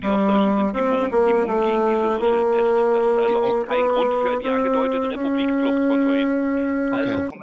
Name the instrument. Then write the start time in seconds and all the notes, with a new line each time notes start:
bassoon
0.02 G3
0.73 C4
1.11 A#3
1.46 A3
2.20 A#3
3.67 B3
4.42 C4
5.14 C#4